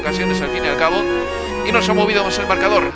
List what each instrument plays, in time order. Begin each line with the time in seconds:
0.00 cello F#3, viola F#4, violin A#4 A#5
0.43 cello B3, violin D#5 G#5
0.86 cello C#4, viola F4, violin C#5
1.07 cello B3
1.26 cello A#3, viola F#4, violin A#5
1.46 cello G#3, violin B4
1.67 cello F#3, violin C#5
1.89 violin A#4
2.09 cello B3, violin D#5 G#5
2.50 cello C#4, viola F4, violin C#5
2.71 violin B4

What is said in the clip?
ocasiones al fin y al cabo. Y nos ha movido más el marcador.